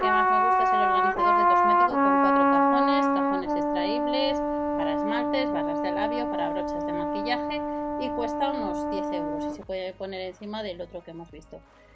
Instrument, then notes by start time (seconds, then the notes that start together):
trombone
0.00 F#4
1.16 F4
1.91 C#4
3.43 D4